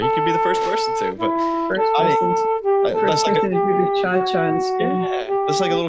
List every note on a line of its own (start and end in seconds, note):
0.00 1.14 A4
1.15 1.73 E4
1.76 2.61 A4
2.61 2.90 G4
2.92 3.48 A4
3.48 4.06 G4
4.07 5.23 F#4
5.23 5.82 G4